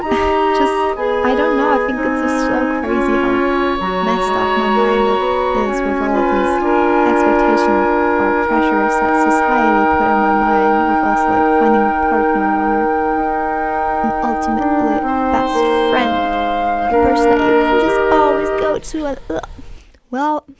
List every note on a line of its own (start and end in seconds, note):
0.00 0.96 D#4
0.00 0.97 G4
0.00 2.81 D#5
0.00 0.94 A#5
0.96 1.89 B3
0.96 1.91 G#4
0.96 3.77 G#5
1.92 2.84 C4
1.92 2.84 D#4
2.81 3.77 C#4
2.81 3.78 F4
2.81 6.09 C#5
3.79 4.25 F#3
3.79 6.11 F#4
3.79 5.66 A#5
4.25 4.72 G#3
4.74 5.18 A#3
5.18 5.65 B3
5.66 6.59 C#4
5.66 8.47 G#5
6.11 8.46 F4
6.11 6.60 B4
6.60 8.46 D4
6.60 15.06 A#4
8.46 10.34 D#4
8.46 16.90 D#4
8.46 15.97 G5
10.35 13.15 D#3
13.15 14.55 D#4
14.58 15.02 D4
15.02 15.48 C4
15.02 16.91 C5
15.53 15.98 A#3
15.97 16.89 G#3
15.97 17.36 F5
16.89 17.83 A#3
16.89 17.84 D4
16.89 18.78 A#4
17.36 18.77 D#5
17.84 18.78 D#3
17.84 18.78 G4